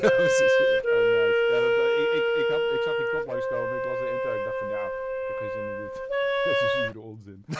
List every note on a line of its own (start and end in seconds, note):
0.00 0.81 C5
0.83 3.25 A#4
3.25 6.08 C5
6.08 6.90 C#5